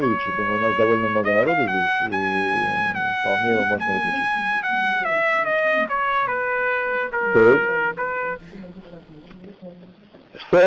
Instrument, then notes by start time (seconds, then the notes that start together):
trumpet
0.00 C#5
1.24 D#5
1.47 F5
1.67 F#5
2.11 G#5
2.94 F#5
3.79 G#5
4.62 F#5
5.04 E5
5.45 D#5
5.88 C#5
6.27 B4
7.12 A#4
7.97 B4